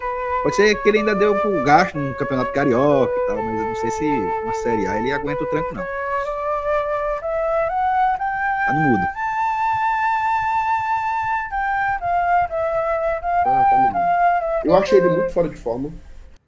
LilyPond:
\new Staff \with { instrumentName = "flute" } { \time 4/4 \tempo 4 = 125 b'4. cis''8 d''2 | cis''2 b'4 a'4~ | a'2. b'4 | cis''4 d''2 e''4 |
fis''4 g''2 a''4~ | a''1 | g''4 f''4 e''4. f''8 | g''4 f''4 e''8 d''8 c''4 | }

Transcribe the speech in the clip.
Pode ser que ele ainda deu pro gasto no Campeonato Carioca e tal, mas eu não sei se uma Série A ele aguenta o tranco, não. Tá no mudo. Ah, tá no mudo. Eu achei ele muito fora de forma.